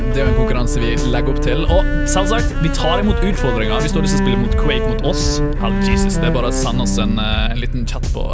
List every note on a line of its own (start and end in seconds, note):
0.00 0.56 A3
0.57 1.66 D3
1.66 2.50 D4
2.53 2.78 C#4
2.78 3.03 B3
3.03 3.30 A#3
3.36 3.62 B3
3.62 3.89 A3
3.89 4.45 G3
4.45 5.00 A3
5.00 5.56 D3
5.58 6.13 G3
6.13 6.38 E3
6.38 6.66 C3
6.67 7.23 G2